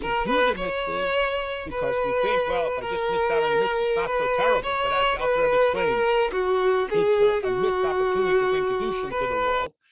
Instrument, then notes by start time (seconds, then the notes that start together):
violin
0.02 A#4
0.26 B4
0.56 C#5
1.71 B4
2.81 A#4
4.06 B4
4.62 C#5
5.19 B4
5.74 A#4
6.32 F#4
6.89 G#4
7.43 F#4
9.10 B4